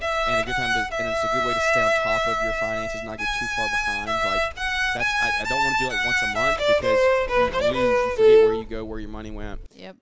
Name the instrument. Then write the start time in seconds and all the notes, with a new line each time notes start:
violin
0.00 E5
0.46 F#5
0.90 E5
3.18 G#5
4.06 E5
4.56 F#5
4.99 G#5
5.44 A5
5.89 F#5
6.35 E5
6.58 D5
6.81 C5
7.28 B4
7.53 C5
7.60 D5
7.74 B4
8.16 A4